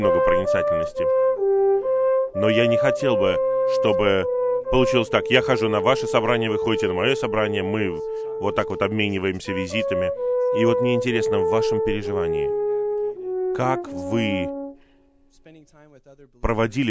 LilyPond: \new Staff \with { instrumentName = "horn" } { \time 4/4 \tempo 4 = 130 c''4 d''4 c''4 g'4 | c''4 d''4. c''4.~ | c''4 b'4 c''4 a'4~ | a'1~ |
a'1~ | a'8 b'8 cis''4 b'2 | a'2 gis'2~ | gis'8 fis'4 f'8 cis'2 | }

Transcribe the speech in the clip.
много проницательности. Но я не хотел бы, чтобы получилось так, я хожу на ваше собрание, вы ходите на мое собрание, мы вот так вот обмениваемся визитами. И вот мне интересно в вашем переживании, как вы проводили